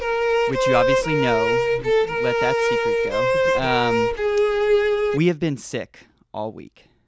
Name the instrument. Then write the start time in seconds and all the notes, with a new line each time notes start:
violin
0.00 A#4
0.53 C5
1.03 A#4
1.83 A4
2.07 A#4
3.09 C5
3.62 A#4
4.16 G#4